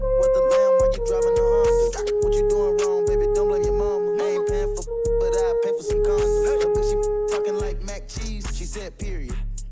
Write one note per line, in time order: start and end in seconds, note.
0.00 0.97 C5
0.97 1.94 A#4
1.94 4.84 G#4
4.87 5.82 A#4
5.82 7.76 G#4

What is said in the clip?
worth the lamb while you driving a Honda. What you doing wrong, baby? Don't blame your mama. I ain't paying for, but I pay for some condoms. Hey. Cause she talking like mac cheese. She said, period.